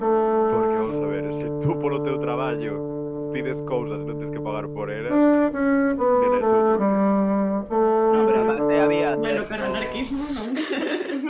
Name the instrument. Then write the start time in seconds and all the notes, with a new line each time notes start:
bassoon
0.00 A3
0.85 D3
5.08 D4
5.52 C#4
5.97 B3
6.40 A3
6.78 G3
7.69 A3
8.54 D3